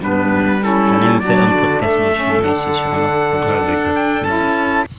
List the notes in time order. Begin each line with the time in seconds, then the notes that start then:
0.00 G3 B3 D4 B4
0.61 C#4 E4 A4
1.19 F#3 D4 F#4 D5
1.52 D3
1.80 A3 A4 E5
2.14 C#4
2.41 D3 D4 F#5
3.63 D4
3.95 G5
4.24 C#4 E4 A5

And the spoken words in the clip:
je- J'en ai même fait un podcast dessus, mais c'est sur un autre projet. Ah, d'accord. Yeah.